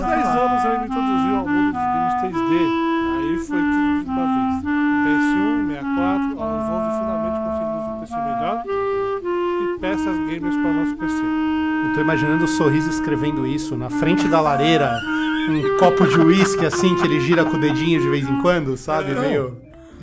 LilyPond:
\new Staff \with { instrumentName = "clarinet" } { \time 4/4 \tempo 4 = 104 b4. c'4 d'8 b4 | e'2 d'4 c'4 | d'2 cis'4 a4~ | a2 ais4 g'4 |
f'4 dis'4 d'4 dis'4~ | dis'1 | d'4 ais4 dis'4 g'4~ | g'4 f'4 dis'4 f'8 cis'8 | }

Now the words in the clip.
ia 10 falar. anos ele me introduziu ao mundo dos games 3D. Aí foi tudo de uma vez. PS1, 64, aos 11 finalmente conseguimos um PC melhor e peças gamers para o nosso PC. Eu tô imaginando o sorriso escrevendo isso na frente da lareira, um copo de uísque assim que ele gira com o dedinho de vez em quando, sabe? Não. Meio.